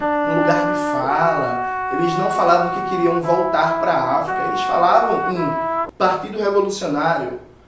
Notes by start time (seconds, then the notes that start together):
0.00 D4
1.09 F#4
3.23 E4
4.27 F#4
5.35 E4